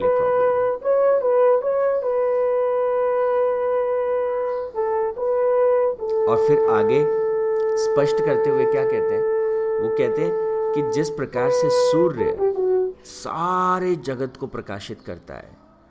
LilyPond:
\new Staff \with { instrumentName = "horn" } { \time 4/4 \tempo 4 = 148 b'2 cis''4 b'4 | cis''4 b'2.~ | b'2.~ b'8. a'16~ | a'8. b'2 a'4~ a'16~ |
a'1~ | a'1~ | a'1 | b'2 a'8 g'8 fis'4 | }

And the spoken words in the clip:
लिए प्रॉब्लम है। और फिर आगे स्पष्ट करते हुए क्या कहते हैं? वो कहते हैं कि जिस प्रकार से सूर्य सारे जगत को प्रकाशित करता है।